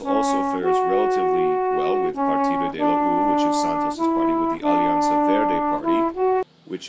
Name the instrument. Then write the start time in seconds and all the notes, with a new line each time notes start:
saxophone
0.00 C#4
0.60 F#4
2.11 C#4
2.75 D4
3.95 E4
4.59 D4
5.81 E4
6.13 F#4